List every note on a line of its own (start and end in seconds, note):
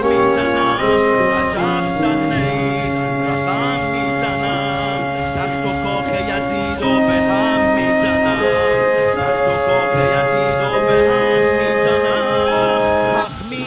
0.00 0.78 A#3
0.00 0.77 C#4
0.00 0.40 G4
0.00 0.78 C#5
0.42 0.79 F4
0.77 1.17 G#3
0.77 1.55 C4
0.77 8.38 G#4
0.77 1.56 D#5
1.17 1.55 F#3
1.55 1.94 F3
1.55 6.81 C#4
1.55 6.81 F5
1.95 2.34 D#3
2.35 6.05 C#3
6.06 6.81 C#4
6.81 8.37 C4
6.81 8.37 D#4
6.81 9.14 D#5
8.37 9.13 G#3
8.37 12.48 G#4
8.37 9.17 C5
9.13 9.91 C#4
9.13 10.71 C#5
9.13 10.71 F5
9.93 10.71 C#3
10.71 13.25 G#3
10.71 13.24 C5
10.71 12.45 D#5
12.45 13.25 D#4
12.45 13.23 G#5